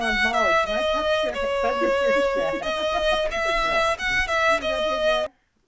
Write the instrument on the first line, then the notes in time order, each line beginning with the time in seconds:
violin
0.00 F#5
0.33 E5
0.66 D#5
1.34 C#5
2.62 D#5
3.31 E5
3.99 F#5
4.27 E5
4.61 D#5